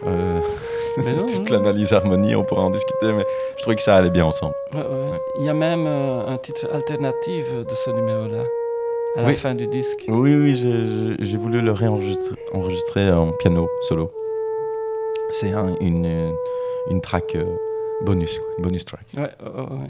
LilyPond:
\new Staff \with { instrumentName = "horn" } { \time 4/4 \tempo 4 = 102 gis'4 ais'4. c''8 cis''4 | c''2 cis''2 | c''2. ais'4~ | ais'4 c''4 ais'2 |
gis'4 fis'2 f'4 | fis'4 ais'4 b'2 | a'2. b'4~ | b'4 a'2. | }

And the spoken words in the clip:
Euh, non, toute l'analyse harmonie, on pourrait en discuter, mais je trouvais que ça allait bien ensemble. Ouais, ouais. Il y a même euh, un titre alternatif de ce numéro-là, à la Oui. fin du disque. Oui, oui, j'ai- voulu le réenregistrer enregistrer en piano solo. C'est un- une, une track euh, bonus, quoi, une bonus track.